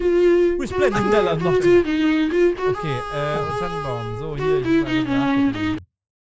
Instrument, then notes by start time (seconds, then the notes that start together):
viola
0.00 F4
0.70 F#4
0.91 G#4
1.40 F#4
1.62 F4
1.84 D#4
2.31 F4
2.57 F#4
2.74 G#4
4.38 F#4
4.64 E4
4.86 D#4
5.05 C#4
5.54 D#4